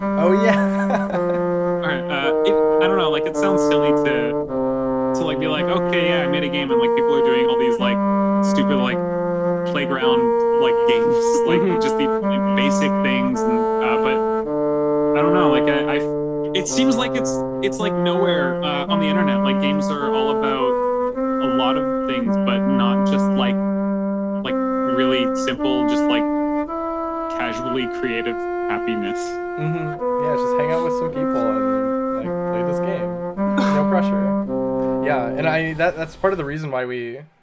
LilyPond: \new Staff \with { instrumentName = "bassoon" } { \time 4/4 \tempo 4 = 54 g4 f4 dis4 d4 | c4 f4 ais4 g4 | f4 ais4. a8 g4 | a4 d2 c4 |
f4 g4 a8 b8 c'4 | g2 c'4 d'4 | e'4 f'2 b4 | c'4 f4 g4 c4 | }